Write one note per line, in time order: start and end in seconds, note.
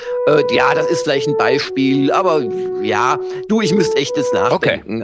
0.00 1.07 B4
1.10 1.63 A4
1.64 3.51 F#4
3.52 4.04 A4
4.04 4.54 B4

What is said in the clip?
Äh, ja, das ist vielleicht ein Beispiel, aber ja, du, ich müsste echt jetzt nachdenken.